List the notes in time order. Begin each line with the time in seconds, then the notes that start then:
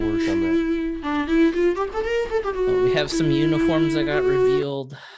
0.00 E4
1.02 D4
1.27 E4
1.54 F4
1.76 G4
1.93 A4
2.04 A#4
2.30 A4
2.43 G4
2.53 F#4
3.11 E4
4.10 F#4